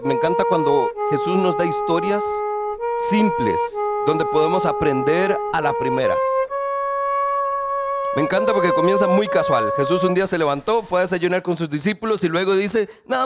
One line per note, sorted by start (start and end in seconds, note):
0.00 0.92 A#4
0.92 2.77 G#4
2.77 3.70 A#4
3.70 5.55 G#4
5.56 6.00 A#4
6.00 6.47 C5
6.47 8.32 C#5
8.33 9.23 C5
9.23 10.15 C#5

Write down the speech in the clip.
Me encanta cuando Jesús nos da historias simples, donde podemos aprender a la primera. Me encanta porque comienza muy casual. Jesús un día se levantó, fue a desayunar con sus discípulos y luego dice, nada